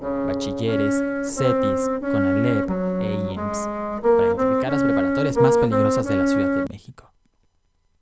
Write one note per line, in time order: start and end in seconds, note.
0.00 0.65 C#3
0.65 1.32 C#4
1.36 2.01 C4
2.01 2.67 C#4
2.67 3.34 F#3
3.35 4.02 G#3
4.02 4.35 A#3
4.36 4.66 C4
4.66 5.32 C#4
5.35 5.68 A#3
5.70 6.03 C4
6.03 6.67 C#4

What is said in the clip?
bachilleres, CETIS, CONALEP e IEMS, para identificar las preparatorias más peligrosas de la Ciudad de México.